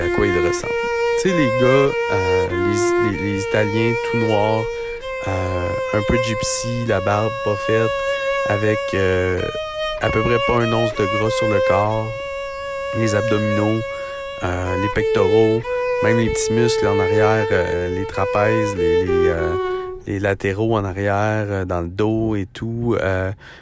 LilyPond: \new Staff \with { instrumentName = "violin" } { \time 4/4 \tempo 4 = 96 f'4 ais'4 c''4 ais'4 | f'4 ais'2. | c''2. cis''4~ | cis''2. dis''4 |
cis''4 dis''8 cis''8 c''4 cis''4~ | cis''2.~ cis''8 b'8 | a'4 b'4 a'2~ | a'4 b'4 a'8 g'8 fis'4 | }